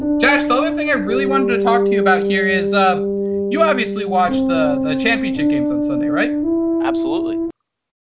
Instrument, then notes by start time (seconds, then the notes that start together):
tuba
0.00 D4
1.05 G3
4.28 C4
5.36 D4
6.42 E4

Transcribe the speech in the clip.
Josh, the other thing I really wanted to talk to you about here is uh, you obviously watched the the championship games on Sunday, right? Absolutely.